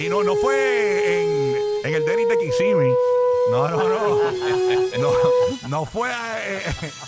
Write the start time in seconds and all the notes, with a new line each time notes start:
0.00 G#4
1.85 A#4
2.46 B4
3.70 A4
3.98 G#4
4.29 F#4
4.91 B4